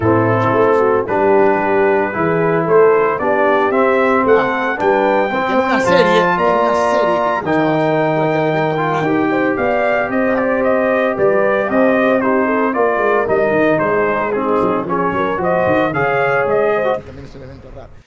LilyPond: <<
  \new Staff \with { instrumentName = "trumpet" } { \time 4/4 \tempo 4 = 113 a'2 b'2~ | b'4 c''4 d''4 e''4 | fis''4 g''2 a''4 | ais''2 g''2~ |
g''2 f''4 dis''8 d''8 | dis''4 d''4 dis''4 c''4 | d''4 dis''4 c''4 gis'4 | cis''4 dis''4 f''4 dis''4 | }
  \new Staff \with { instrumentName = "horn" } { \time 4/4 e'4. fis'8 g'2 | gis'4 a'4 g'2 | a'4 b'4 c''2 | d''2 ais'2~ |
ais'4. c''8 d''4 c''4~ | c''4 b'4 c''4 g'8 a'8 | ais'2 gis'4 dis'4 | gis'8 ais'8 c''4 cis''4. c''8 | }
  \new Staff \with { instrumentName = "trombone" } { \time 4/4 c'2 d'2 | e'2 d'4 c'4~ | c'4 d'4 c'4 f'4~ | f'2 dis'2~ |
dis'8 f'8 g'2.~ | g'2. dis'4 | f'4 dis'2 c'4 | cis'4 fis'4 gis'4.~ gis'16 fis'16 | }
  \new Staff \with { instrumentName = "tuba" } { \time 4/4 a,4 a4 g2 | e4 a4 b4 c'4 | a4 g4 c'4 f4 | ais2 dis2~ |
dis4 dis'4 b4 c'4~ | c'4 g4 c'2 | ais8 gis8 g8 dis8 gis4. fis8 | f8 fis8 f8 dis8 cis4 gis4 | }
>>